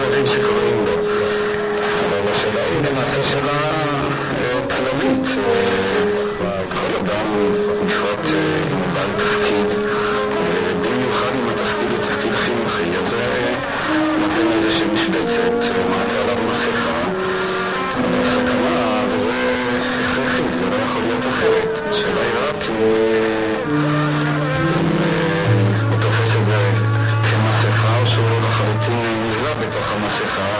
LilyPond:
\new Staff \with { instrumentName = "tuba" } { \time 4/4 \tempo 4 = 66 gis2. cis4~ | cis4 cis'8 c'8 ais8 gis8 fis4 | gis4 dis8 cis8 gis2~ | gis2~ gis8. cis'8 dis'8 e'16~ |
e'8. ais2 fis4 b16~ | b2.~ b8 a8 | gis4 a4 d4 e4 | a,1 | }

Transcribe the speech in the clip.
מבין שקוראים לו. אבל השאלה היא למעשה שאלה כללית. כל אדם, בפרט אם הוא בעל תפקיד, ובמיוחד אם התפקיד הוא תפקיד חינוכי, אז נותן איזושהי משבצת, מעטה עליו מסכה, סכנה, וזה הכרחי, זה לא יכול להיות אחרת. השאלה היא רק אם, הוא תופס את זה כמסכה או שהוא לחלוטין נבלע בתוך המסכה